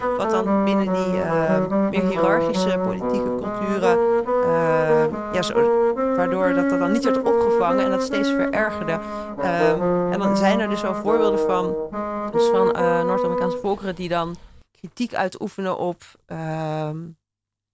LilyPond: \new Staff \with { instrumentName = "bassoon" } { \time 4/4 \tempo 4 = 141 b8 a8 g4 fis4 e8 fis8 | g8 fis8 e4 fis4 b,4 | gis4 ais4 b4. ais8 | gis4 ais4 c'4 cis'4~ |
cis'8 c'8 ais4 c'4 cis'4 | gis2 cis8 dis8 f4 | g4 gis4 dis2 | gis4 ais4 b2 | }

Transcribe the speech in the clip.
Wat dan binnen die uh, meer hiërarchische politieke culturen. Ehm, ja, zo, waardoor dat, dat dan niet werd opgevangen en dat steeds verergerde. En dan zijn er dus wel voorbeelden van. Dus van uh, Noord-Amerikaanse volkeren die dan kritiek uitoefenen op